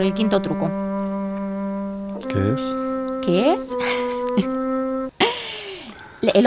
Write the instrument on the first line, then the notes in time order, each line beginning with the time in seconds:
bassoon
0.00 G3
2.21 C4
3.67 B3
4.39 C4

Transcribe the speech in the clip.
el quinto truco, ¿Qué es? que es el